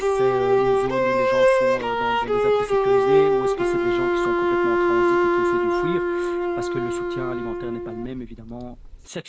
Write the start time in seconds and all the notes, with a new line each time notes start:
0.00 G4
0.90 C5
1.81 A#4
2.27 G#4
2.68 G4
3.57 F4